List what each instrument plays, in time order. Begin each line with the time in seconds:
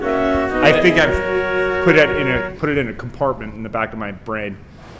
0.00 tuba A#3, cello C#4, trumpet F#4, clarinet E5
0.49 tuba B3, cello D#4, clarinet D#5
0.76 cello E4, trumpet G#4
1.01 tuba F#3, cello F#4, trumpet A#4, clarinet C#5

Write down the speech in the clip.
Yeah. I think I've put it in a put it in a compartment in the back of my brain